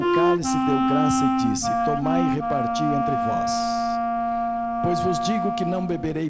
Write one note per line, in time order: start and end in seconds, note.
0.00 0.39 F4
0.42 1.61 C4
1.61 2.01 A#3
2.01 2.37 C4
2.37 6.17 A#3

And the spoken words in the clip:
o cálice, deu graça e disse: Tomai e repartiu entre vós. Pois vos digo que não beberei